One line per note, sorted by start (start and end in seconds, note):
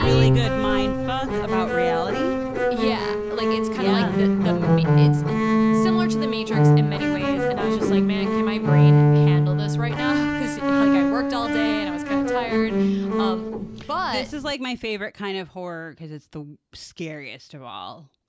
0.02 0.43 C3
0.43 1.27 C4
1.28 1.46 G#3
1.46 1.67 A3
1.67 2.09 B3
2.12 2.54 C4
2.56 2.77 B3
2.77 2.97 A3
2.97 3.37 G#3
3.37 3.79 A3
3.79 3.99 G3
3.99 4.10 F3
4.10 4.42 G3
4.42 4.63 F3
4.64 4.85 E3
4.85 5.27 D3
5.28 6.54 A3
6.54 6.96 D3
6.99 7.20 D4
7.21 7.36 C#4
7.36 7.57 B3
7.61 7.82 A3
7.84 8.24 G3
8.24 8.65 A3
8.65 9.92 D3
9.95 10.58 D4
10.58 11.43 C#4
11.43 12.06 D4
12.06 12.24 C#4
12.24 12.46 B3
12.50 12.68 A3
12.68 13.10 G3
13.10 13.52 A3